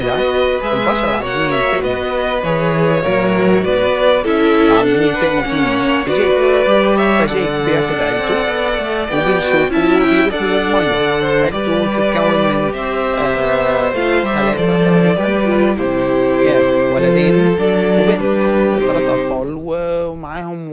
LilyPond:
<<
  \new Staff \with { instrumentName = "violin" } { \time 4/4 \tempo 4 = 99 dis''4 e''4 fis''8 e''8 dis''4 | cis''2 d''4 e''4 | fis''2 d''4. e''8 | fis''2. g''4 |
a''8 g''8 fis''2 d''4~ | d''4 e''2 f''8 e''8 | d''2 c''2~ | c''4 d''4 b'4 c''4 | }
  \new Staff \with { instrumentName = "violin" } { \time 4/4 b'2 cis''4 b'4~ | b'4 ais'4 b'4 a'4~ | a'8 b'8 cis''4 b'4. cis''8 | d''1 |
e''4 d''4. c''8 b'4~ | b'4 c''2.~ | c''4 b'4 g'2 | a'2 g'2 | }
  \new Staff \with { instrumentName = "viola" } { \time 4/4 fis'4 gis'4 fis'2 | gis'4 fis'2 e'4 | d'4 cis'4 fis'4 g'4 | a'2. g'8 fis'8 |
e'4 a'2 g'4~ | g'2. f'8 g'8 | a'4 g'8 f'8 e'2 | f'4 d'2 dis'4 | }
  \new Staff \with { instrumentName = "cello" } { \time 4/4 b4 gis4 ais4 b4 | e4 fis4 b4 cis'4 | d'4 ais4 b8 a8 g4 | d4 d'8 c'8 b8 a8 b4 |
cis'4 d'4 d4 g4~ | g4 c'4 b4 a8 g8 | f4 g4 c2 | f4 fis4 g4 c4 | }
>>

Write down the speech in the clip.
ده البشر عاوزين ينتقموا. آم، فعاوزين ينتقموا في مين؟ في جيك فجيك بياخد عيلته وبيشوفوا وبيروحوا للمية. عيلته تتكون من ثلاثة تقريبا ثلاثة يا ولدين وبنت ثلاث أطفال ومعاهم